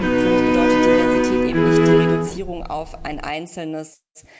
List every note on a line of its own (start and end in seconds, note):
0.00 1.51 B2
0.00 2.28 B3
0.00 1.51 D#4
0.00 1.50 B4
1.51 2.26 E3
1.51 2.27 E4
1.51 2.30 G#4